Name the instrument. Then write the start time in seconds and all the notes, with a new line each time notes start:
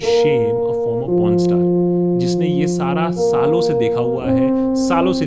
tuba
0.01 A#3
1.06 F3
3.16 A#3
4.23 C4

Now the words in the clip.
shame a form of porn star जिसने ये सारा सालों से देखा हुआ है, सालों से